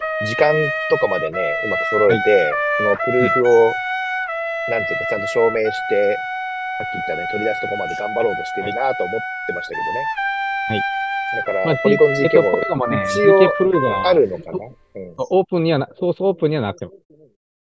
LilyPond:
\new Staff \with { instrumentName = "trumpet" } { \time 4/4 \tempo 4 = 136 dis''2. e''4~ | e''8. fis''4 d''4 e''4 fis''16~ | fis''4.~ fis''16 e''2~ e''16~ | e''8. fis''2.~ fis''16~ |
fis''1~ | fis''2 a''4 g''4~ | g''2 e''2~ | e''4 d''2 c''4 | }